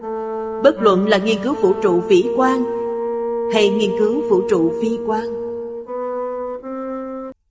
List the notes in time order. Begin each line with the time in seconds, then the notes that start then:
0.00 A3
0.75 G3
1.50 A3
2.20 A#3
5.85 B3
6.61 C4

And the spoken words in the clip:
Bất luận là nghiên cứu vũ trụ vĩ quan hay nghiên cứu vũ trụ vi quan